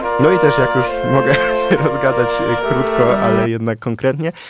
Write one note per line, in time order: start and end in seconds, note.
0.00 0.89 A#3
0.00 2.61 F4
0.00 0.88 A#4
0.00 0.88 D5
0.88 1.76 A3
0.88 1.75 C5
1.75 2.62 A#3
1.75 3.46 A#4
1.75 2.62 D5
2.62 3.06 A3
2.62 3.46 G4
2.62 3.46 E5
3.09 3.46 G3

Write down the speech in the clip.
No i też jak już mogę się rozgadać e, krótko, ale jednak konkretnie,